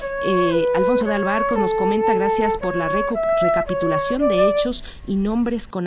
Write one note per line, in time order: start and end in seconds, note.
0.00 0.50 C#5
0.50 1.02 B4
1.05 1.54 C#5
1.54 2.59 A4
2.60 3.12 C#5
3.13 3.65 E5
3.66 4.18 C#5
4.18 4.71 D5